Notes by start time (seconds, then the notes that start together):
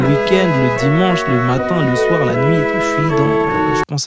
0.00 G#3 G#4 B4 E5
0.76 A#3 F#4 C#5
1.56 B3 B4 D#5
1.94 A3
2.31 G#3 E4 E5
3.09 A3 A4 C#5
3.50 D#3 F#4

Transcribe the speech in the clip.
week-end, le dimanche, le matin, le soir, la nuit et tout, je suis dans. Je pense